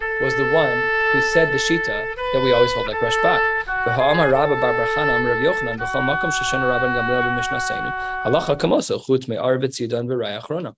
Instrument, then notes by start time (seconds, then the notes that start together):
oboe
0.00 A4
2.17 B4
2.91 A4
3.66 F#4
3.98 G#4
4.33 A4
5.78 F#4